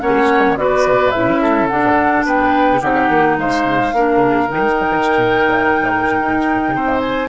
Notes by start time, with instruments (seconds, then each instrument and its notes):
0.00 bassoon A#3, clarinet C#4, oboe C#5, flute F#5
0.56 bassoon B3, clarinet F#4, oboe B4, flute D5
1.11 bassoon C#4, clarinet E4, flute E5
1.41 oboe A4
1.67 clarinet D4, bassoon D4, flute F#5
2.25 bassoon B3, oboe B4, flute G5
2.80 bassoon C4, clarinet D#4, oboe G4, flute F#5
3.09 bassoon A#3
3.36 bassoon G#3, oboe C5, flute F5
3.92 bassoon A#3, clarinet D4, oboe A#4
4.48 bassoon D#3, clarinet D#4, flute G5
6.20 bassoon D#4
6.75 bassoon C4, oboe C5
7.00 flute G#5